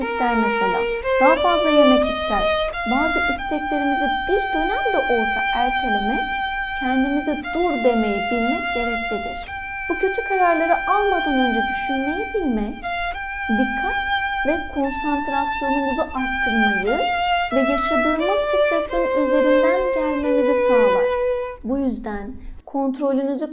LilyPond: \new Staff \with { instrumentName = "violin" } { \time 4/4 \tempo 4 = 89 ais'4. c''8 d''4 dis''4 | f''4 g''2.~ | g''2. f''4~ | f''2 g''2~ |
g''2. f''8 g''8~ | g''2 a''2 | g''4 f''4 e''4 d''4 | c''2 b'2 | }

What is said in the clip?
ister mesela. Daha fazla yemek ister. Bazı isteklerimizi bir dönem de olsa ertelemek, kendimize dur demeyi bilmek gereklidir. Bu kötü kararları almadan önce düşünmeyi bilmek, dikkat ve konsantrasyonumuzu arttırmayı ve yaşadığımız stresin üzerinden gelmemizi sağlar. Bu yüzden kontrolünüzü